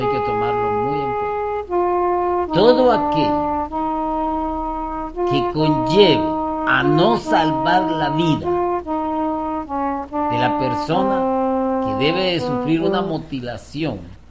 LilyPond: \new Staff \with { instrumentName = "saxophone" } { \time 4/4 \tempo 4 = 146 gis'1 | f'2 dis'4 d'4~ | d'4 dis'2.~ | dis'8 f'4 dis'2~ dis'8~ |
dis'8 f'4 dis'2~ dis'8~ | dis'8 f'4 dis'2 cis'8~ | cis'8 d'2 c'4.~ | c'2 b4 g4 | }